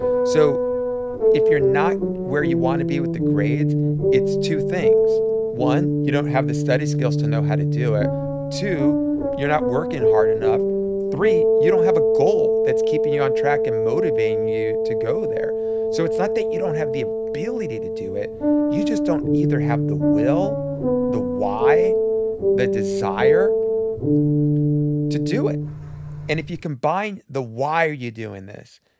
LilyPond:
\new Staff \with { instrumentName = "tuba" } { \time 4/4 \tempo 4 = 75 b4. a8 g8 fis8 e4 | d4 g4 a4 d4~ | d2 cis'4 d'8 cis'8 | b8 a8 g4 a2~ |
a1~ | a2. d'4 | d4 d'8 cis'8 b4 a4 | g4 a4 d2 | }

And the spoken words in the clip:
So if you're not where you want to be with the grades, it's two things. One, you don't have the study skills to know how to do it. Two, you're not working hard enough. Three, you don't have a goal that's keeping you on track and motivating you to go there. So it's not that you don't have the ability to do it, you just don't either have the will, the why, the desire to do it. And if you combine the why are you doing this